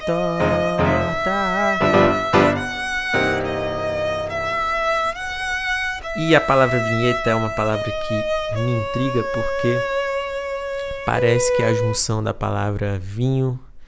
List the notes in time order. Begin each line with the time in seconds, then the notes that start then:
0.00 D#5
0.85 E5
2.55 F#5
3.45 D#5
4.29 E5
5.15 F#5
6.03 E5
7.72 D#5
8.55 C#5
11.13 B4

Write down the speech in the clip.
torta. E a palavra vinheta é uma palavra que me intriga porque parece que é a junção da palavra vinho